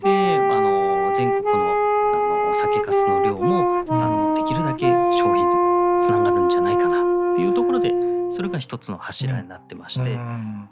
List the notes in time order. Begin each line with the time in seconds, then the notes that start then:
0.02 G4
1.42 G#4
2.85 G4
3.36 F4
3.84 D#4
4.78 F4